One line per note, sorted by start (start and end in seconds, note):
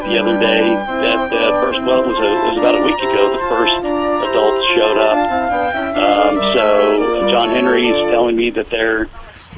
0.00 0.86 G3
0.00 0.85 D4
0.00 0.85 B4
0.00 2.11 G5
0.86 1.29 C4
0.86 1.28 E4
0.86 1.28 C5
1.28 1.71 B3
1.28 1.70 D4
1.28 1.70 D5
1.70 2.14 C4
1.70 2.14 E4
1.70 2.55 C5
2.14 2.33 F4
2.14 2.98 F4
2.14 2.55 A5
2.33 2.54 E4
2.55 2.97 D4
2.55 2.97 D5
2.55 3.40 A#5
2.98 3.41 E4
2.98 3.40 G4
2.98 3.82 C5
3.40 4.24 F4
3.40 3.61 F4
3.40 3.82 A5
3.61 3.82 E4
3.82 4.22 D4
3.82 4.23 D5
3.82 4.67 A#5
4.22 4.64 E4
4.22 4.67 G4
4.22 5.08 C5
4.64 4.86 F4
4.64 4.89 F4
4.64 5.50 A5
4.88 5.09 E4
4.88 5.10 G4
5.10 5.28 D4
5.10 5.29 F4
5.10 5.72 F5
5.28 5.49 C4
5.28 5.49 E4
5.49 5.71 B3
5.49 5.71 D4
5.49 5.92 G5
5.72 5.92 C#4
5.72 5.94 E4
5.72 6.15 E5
5.92 6.34 D4
5.92 6.15 F4
5.92 6.35 F5
6.15 6.34 A4
6.15 6.55 D5
6.34 6.56 G3
6.34 6.55 A#4
6.34 6.97 E5
6.55 6.97 A3
6.55 6.76 A4
6.55 6.97 C#5
6.76 6.98 G4
6.97 7.18 A#3
6.97 7.40 F4
6.97 7.39 D5
6.97 7.18 D5
7.19 7.40 G3
7.19 7.42 A#4
7.40 7.83 A3
7.40 7.61 E4
7.40 8.26 A4
7.40 7.82 C#5
7.62 7.71 F4
7.71 7.81 G4
7.82 8.29 D3
7.82 8.27 F4
7.82 8.25 D5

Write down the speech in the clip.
the other day that the first well it was a it was about a week ago the first adults showed up. Um, so John Henry's telling me that they're